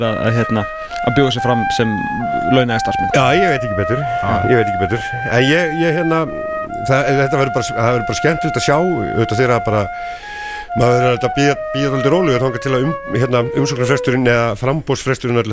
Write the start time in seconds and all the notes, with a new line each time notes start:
0.02 D#5
0.88 F5
1.36 G5
1.78 G#5
2.20 F5
2.68 G5
3.11 F5
3.55 D#5
3.99 F5
4.87 G5
6.22 D#5
6.68 F5
10.20 G#5
10.68 F5
11.13 F#5
11.34 F5
11.54 D#5
12.43 C#5
13.33 A#4
13.76 B4